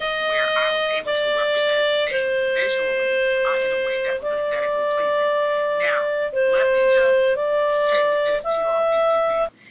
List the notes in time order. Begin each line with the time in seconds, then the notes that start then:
0.00 D#5
1.05 D5
2.11 C5
4.22 D5
6.32 C5
7.35 D5
8.43 E5